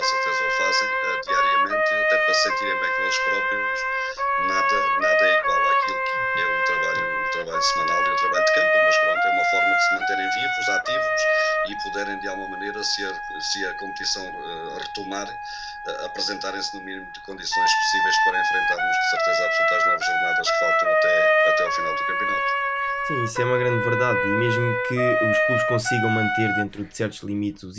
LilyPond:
\new Staff \with { instrumentName = "trumpet" } { \time 4/4 \tempo 4 = 72 c''4. cis''8 dis''4 c''4~ | c''4 cis''4 dis''8 cis''8 c''4~ | c''4 cis''4 dis''4 f''4 | fis''4 dis''4 gis''2~ |
gis''1~ | gis''4 a''4 gis''8 fis''8 e''4 | fis''8 e''8 dis''4 cis''2 | b'2 dis''4 fis''4 | }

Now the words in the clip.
a certeza o fazem uh, diariamente, até para se sentirem bem com eles próprios, nada, nada é igual àquilo que é o trabalho, o trabalho semanal e o trabalho de campo. Mas pronto, é uma forma de se manterem vivos, ativos e poderem, de alguma maneira, se a, se a competição uh, retomar, uh, apresentarem-se no mínimo de condições possíveis para enfrentarmos, de certeza absoluta, as novas jornadas que faltam até, até ao final do campeonato. Sim, isso é uma grande verdade. E mesmo que os clubes consigam manter dentro de certos limites os